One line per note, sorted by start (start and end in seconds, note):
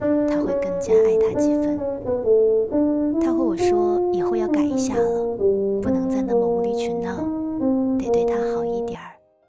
0.00 0.45 D4
0.46 0.86 C#4
0.86 1.31 A3
1.34 1.77 D4
1.77 1.99 C#4
2.05 2.24 B3
2.24 2.69 A3
2.71 3.12 D4
3.12 3.57 E4
3.59 4.48 F4
4.48 4.70 D4
4.70 4.92 C4
4.93 5.38 A#3
5.39 5.83 G3
5.84 6.27 C4
6.27 7.16 A#3
7.17 7.60 D#4
7.60 8.05 C4
8.05 8.94 A#3